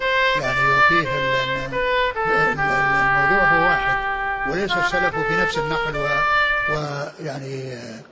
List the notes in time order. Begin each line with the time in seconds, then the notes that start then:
0.00 C5
0.42 D5
1.04 C5
1.71 B4
2.14 A4
2.56 G4
4.68 F4
4.90 G4
5.12 A4
5.53 A#4
5.93 D5